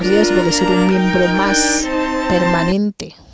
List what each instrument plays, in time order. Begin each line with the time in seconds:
0.00 cello D4, viola F4, violin A#4 A#5
0.46 cello A#3, viola D4
0.90 cello D#4, viola D#4, violin G5
1.37 cello D4
1.81 cello C4, violin C5 A5